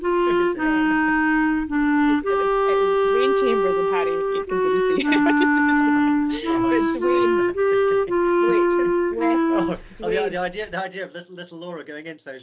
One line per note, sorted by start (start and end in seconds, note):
0.00 0.55 F4
0.55 1.66 D#4
1.67 2.22 D4
2.23 4.45 G4
4.46 5.00 F#4
5.00 6.39 D4
6.42 6.97 E4
6.97 7.53 F4
7.54 8.07 G4
8.07 9.15 F4
9.15 9.71 E4